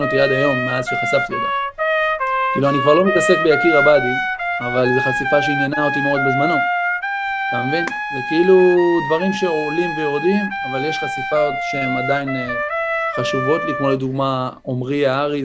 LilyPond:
\new Staff \with { instrumentName = "trumpet" } { \time 4/4 \tempo 4 = 137 dis''2 f''4 cis''4 | dis''4 c''4 cis''4 dis''4 | f''4 fis''4 f''8 fis''8 gis''4 | g''4 gis''4 f''2 |
g''2 gis''2 | ais''4 gis''2. | g''2 f''2 | e''8 d''8 e''4 d''2 | }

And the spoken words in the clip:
אותי עד היום, מאז שחשפתי אותה. כאילו, אני כבר לא מתעסק ביקיר עבאדי, אבל זו חשיפה שעניינה אותי מאוד בזמנו. אתה מבין? זה כאילו דברים שעולים ויורדים, אבל יש חשיפות שהן עדיין אה, חשובות לי, כמו לדוגמה עמרי יערי,